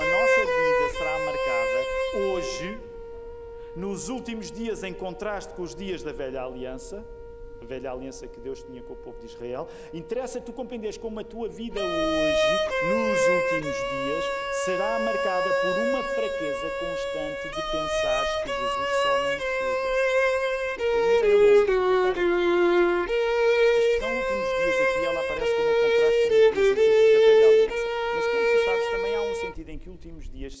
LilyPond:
\new Staff \with { instrumentName = "violin" } { \time 4/4 \tempo 4 = 65 c''8 b'8 c''2 ais'4~ | ais'1~ | ais'1~ | ais'8. dis''4 c''4 cis''4~ cis''16~ |
cis''2. dis''4 | cis''4 c''4. ais'8 gis'8 fis'8 | f'4 ais'4 c''4. ais'8~ | ais'8 a'16 g'16 a'4 ais'2 | }